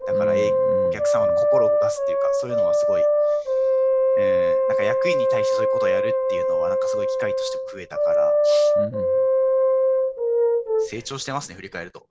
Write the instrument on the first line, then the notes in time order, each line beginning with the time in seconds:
horn
0.00 C5
0.98 D5
1.95 C#5
2.48 D5
3.45 C5
7.92 D5
8.92 C5
10.17 A#4
10.65 A4